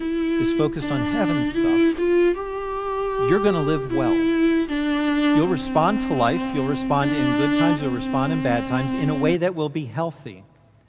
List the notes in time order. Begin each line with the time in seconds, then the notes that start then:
0.00 E4
0.81 D4
1.54 E4
1.98 F4
2.34 G4
3.90 E4
4.68 D4
5.42 C4
7.01 D4
7.78 C4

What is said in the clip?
is focused on heaven stuff, you're going to live well. You'll respond to life, you'll respond in good times, you'll respond in bad times in a way that will be healthy.